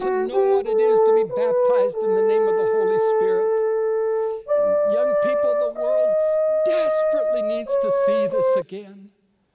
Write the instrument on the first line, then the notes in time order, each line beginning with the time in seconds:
horn
0.00 F#4
0.32 G4
0.64 A4
1.29 B4
1.93 A4
4.46 D5
5.75 D#5
7.66 C#5
8.30 C5